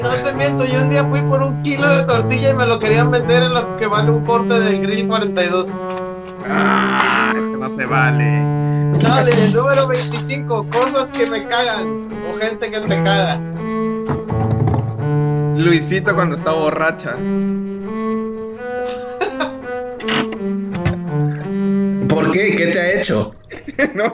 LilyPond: \new Staff \with { instrumentName = "double bass" } { \time 4/4 \tempo 4 = 84 b,8 cis8 d4. e8 a,4 | d8 e8 fis8 d8 g2 | fis4 g4 a4 d4~ | d2. d'8 cis'8 |
b8 a8 gis4 e4 a4 | a,4 d4. e8 fis4 | g4 a4 b4 c'8 b8 | a8 g8 f8 d8 g2 | }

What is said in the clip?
no te miento, yo un día fui por un kilo de tortilla y me lo querían vender en lo que vale un corte del grill 42. Ah, que no se vale. Sale, número 25, cosas que me cagan o gente que te caga. Luisito cuando está borracha. ¿Por qué? ¿Qué te ha hecho? no